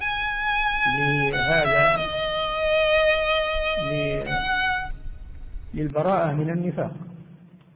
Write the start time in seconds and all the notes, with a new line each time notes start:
0.00 G#5
1.32 F#5
1.64 E5
1.96 D#5
4.25 F#5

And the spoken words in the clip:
لهذا للبراءة من النفاق.